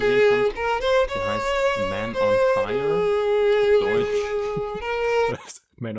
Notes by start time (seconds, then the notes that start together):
0.00 G#4
0.55 A#4
0.80 C5
1.08 C#5
2.13 C5
2.66 G#4
4.81 A#4